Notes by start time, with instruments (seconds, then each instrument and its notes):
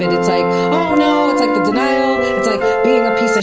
0.00 tuba F3, trombone C4, horn A4, trumpet F5
0.86 tuba D4, trombone F4, horn B4
1.70 tuba C4, trombone G4, horn C5, trumpet E5
2.15 tuba B3
2.59 tuba A3, trombone A4, trumpet F5